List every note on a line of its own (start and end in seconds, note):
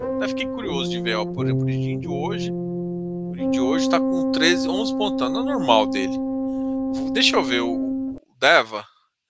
0.00 0.68 C4
0.68 1.36 F3
1.36 2.03 C3
2.03 3.37 F3
3.37 8.15 C4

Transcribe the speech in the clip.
Até fiquei curioso de ver, ó, por exemplo, o Iridium de hoje. O Iridium de hoje está com 13, 11 pontando, é normal dele. Deixa eu ver o, o Deva